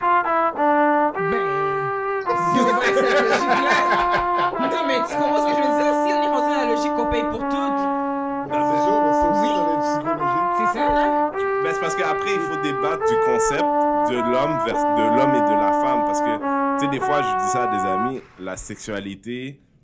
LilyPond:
\new Staff \with { instrumentName = "trombone" } { \time 4/4 \tempo 4 = 106 f'8 e'8 d'4 g'2 | f'4 g'4 f'2 | e'4 d'2.~ | d'4 cis'2 d'4~ |
d'4.~ d'16 e'16 f'4 d'4 | g'2. a'4 | d'4 e'4 d'2~ | d'4 cis'4 fis'2 | }